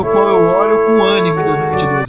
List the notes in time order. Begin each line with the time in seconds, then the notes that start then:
0.00 A3 E4 A4 C#5
1.36 G#3 F#4
1.72 F#3 D5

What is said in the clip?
o qual eu olho com ânimo em 2022.